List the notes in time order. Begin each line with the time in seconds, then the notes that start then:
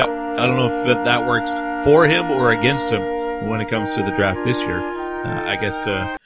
0.00 A#3 D4 A#4 F5
3.70 D#4 G5
4.31 D4 F4 G#5
4.93 D#4 G5
5.26 A4
5.55 D#4 A#4
5.87 C5